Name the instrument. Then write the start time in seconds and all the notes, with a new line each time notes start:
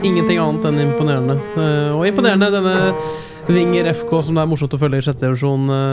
double bass
0.00 A3
0.70 A#3
1.37 G#3
2.05 G3
2.77 D#3
3.49 A#3